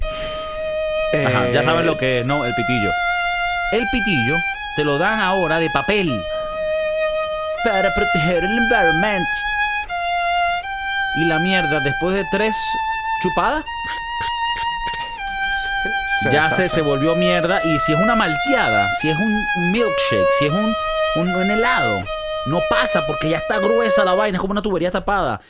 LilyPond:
\new Staff \with { instrumentName = "violin" } { \time 4/4 \tempo 4 = 79 dis''2. f''4~ | f''4 g''4 gis''2 | dis''2 f''4 g''4 | gis''4 f''4 g''2 |
a''2 ais''2 | g''2 dis''4 e''4 | f''4 gis''4 cis''4 dis''4 | f''4 dis''2 cis''4 | }